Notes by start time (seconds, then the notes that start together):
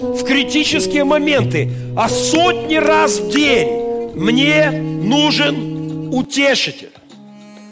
0.00 B3
0.71 F#3
1.37 B2
2.08 B3
2.42 A#3
2.74 G#3
3.46 A#3
4.13 D#3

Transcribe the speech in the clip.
в критические моменты, а сотни раз в день мне нужен утешитель.